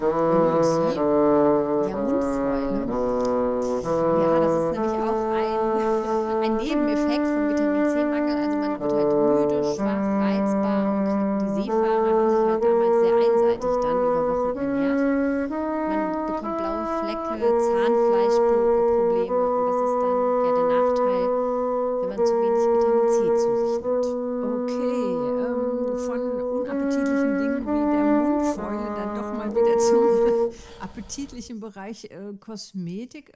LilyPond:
\new Staff \with { instrumentName = "bassoon" } { \time 4/4 \tempo 4 = 63 e4 d4 cis4 b,4 | e4 a2 d'4~ | d'4~ d'16 d4 g4.~ g16~ | g16 a4 ais4 b4 cis'8.~ |
cis'16 dis'4 e'4 ais4.~ ais16~ | ais16 b2. ais8.~ | ais4 b2. | cis'4 d'4 gis4 ais4 | }